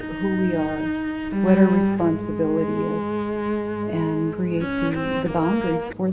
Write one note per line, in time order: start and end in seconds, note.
0.00 1.32 D#4
1.32 1.97 G3
1.97 4.60 G#3
4.60 4.93 C#4
4.95 5.26 C4
5.26 5.92 A#3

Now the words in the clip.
who we are, what our responsibility is, and create the, the boundaries for